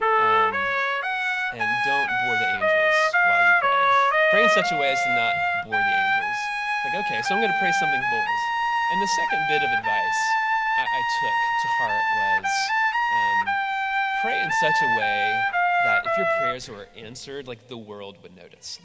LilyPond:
\new Staff \with { instrumentName = "trumpet" } { \time 4/4 \tempo 4 = 116 a'4 cis''4 fis''4 gis''4 | fis''4 dis''4 f''4 cis''4 | dis''4 f''2 g''4 | gis''2 g''4. gis''8 |
ais''2 g''4 a''4~ | a''4 ais''2 a''4 | g''8 a''8 ais''4 g''2 | a''4 g''4 f''4 e''4 | }